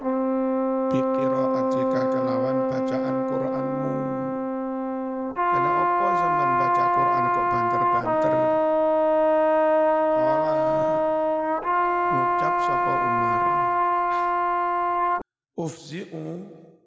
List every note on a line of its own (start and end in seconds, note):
0.00 5.35 C4
5.35 8.04 F4
8.04 11.62 D#4
11.63 15.21 F4